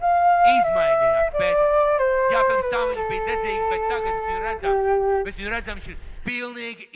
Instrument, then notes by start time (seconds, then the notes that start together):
flute
0.00 F5
0.64 E5
1.32 D5
1.98 C5
2.61 B4
2.95 A4
4.62 G4